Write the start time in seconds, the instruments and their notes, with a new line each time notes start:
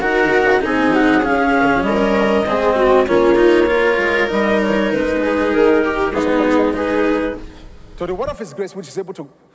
0.00 bassoon D#4, cello F#4, viola A#4, clarinet F#5
0.60 bassoon C4, cello D#4, viola G#4, clarinet G#5
0.94 clarinet F#5
1.22 cello C#4, bassoon C#4, clarinet F5
1.82 bassoon G3, viola A#4, clarinet D#5
2.45 bassoon G#3, cello C4, viola G#4
2.75 viola F#4
3.07 bassoon A#3, cello C#4, viola F4, clarinet C#5
3.35 cello D#4
3.66 cello F4, viola A#4
3.97 bassoon G#3
4.27 bassoon G3, cello D#4, clarinet D#5
4.61 clarinet C#5
4.92 bassoon G#3, clarinet B4
5.22 viola G#4
5.52 bassoon D#3, clarinet A#4
5.84 viola G4
6.11 bassoon G#3, cello B3, viola D#4, clarinet G#4
6.73 cello D#4, viola G#4, clarinet B4